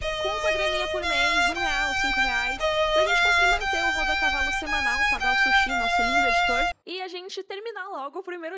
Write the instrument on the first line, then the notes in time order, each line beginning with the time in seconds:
violin
0.01 D#5
1.02 F5
1.54 G5
2.60 D#5
3.06 F5
3.60 G5
4.66 G#5
5.20 G5
5.68 F5